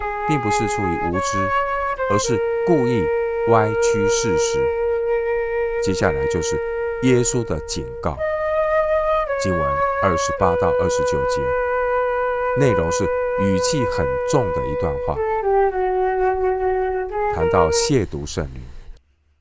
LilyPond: \new Staff \with { instrumentName = "flute" } { \time 4/4 \tempo 4 = 107 gis'2 cis''4. c''8 | ais'1~ | ais'1~ | ais'2~ ais'8 dis''4.~ |
dis''8 cis''2 b'4.~ | b'1~ | b'2. a'8 g'8 | fis'2~ fis'8 gis'8 ais'4 | }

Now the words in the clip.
并不是出于无知，而是故意歪曲事实。接下来就是耶稣的警告，经文二十八到二十九节，内容是语气很重的一段话，谈到亵渎圣灵。